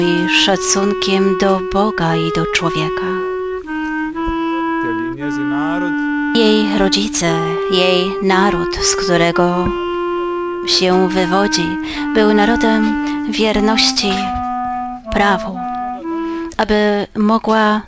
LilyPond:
\new Staff \with { instrumentName = "clarinet" } { \time 4/4 \tempo 4 = 116 dis'4 fis'2. | gis'4 fis'2 dis'4 | e'2 d'2~ | d'2 g'2 |
f'4 g'4 f'2~ | f'4 dis'2 d'4~ | d'2 c'4 b4~ | b4 a4 b4 e'4 | }